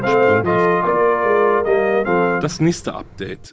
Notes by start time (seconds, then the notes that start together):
0.00 A3 C4 C5 F5
0.42 F3 F4 A4 D#5
0.84 A#3 A#4 D5
1.23 G#3
1.64 G3 A#3 D#5
2.04 F3 C4 A4 F5